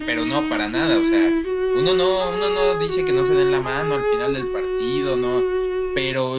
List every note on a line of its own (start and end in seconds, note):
0.00 0.72 D#4
0.72 1.44 E4
1.44 2.16 F#4
2.19 2.88 G#4
2.88 3.61 F#4
3.63 4.35 G#4
4.37 6.13 F#4